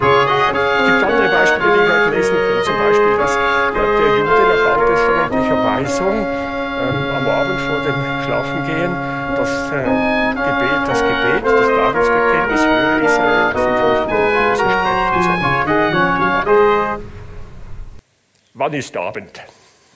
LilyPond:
<<
  \new Staff \with { instrumentName = "oboe" } { \time 4/4 \tempo 4 = 113 cis''8 dis''8 f''4 fis''4 f''4 | dis''2 f''4 dis''4 | f''4 cis''4 dis''4 f''4~ | f''1~ |
f''2~ f''8 gis''4 f''8~ | f''8 fis''4 f''8 dis''8 cis''4 fis''8~ | fis''8 f''4 dis''4 gis''4 ais''8~ | ais''8 gis''4 fis''4 f''8 dis''4 | }
  \new Staff \with { instrumentName = "trumpet" } { \time 4/4 gis'4 cis''2.~ | cis''4 c''4 cis''4 c''4~ | c''4 ais'4 gis'2~ | gis'1~ |
gis'1~ | gis'8 ais'4 c''4 ais'4.~ | ais'4 gis'8 fis'4 b'4 ais'8 | c''4 cis''8 dis''8 cis''4 c''4 | }
  \new Staff \with { instrumentName = "trombone" } { \time 4/4 f'8 fis'8 gis'4 cis'8 dis'8 f'8 gis'8 | ais'4 gis'2. | f'2 dis'4 cis'4~ | cis'1~ |
cis'2~ cis'8 dis'4 cis'8~ | cis'4. c'4 f'4 dis'8~ | dis'8 d'4 dis'4. f'8 fis'8~ | fis'4 f'8 gis'8 cis'4 gis'4 | }
  \new Staff \with { instrumentName = "tuba" } { \time 4/4 cis4 cis'8 c'8 ais4 gis4 | fis4 gis4 cis'4 gis4 | a4 ais4 c'4 cis'4~ | cis'4 cis2.~ |
cis4. cis'4 c'4 cis'8~ | cis'8 ais4 a4 ais4 dis'8~ | dis'8 ais4 b8 ais8 gis4 fis8~ | fis8 f8 cis8 dis8 f8 fis8 gis4 | }
>>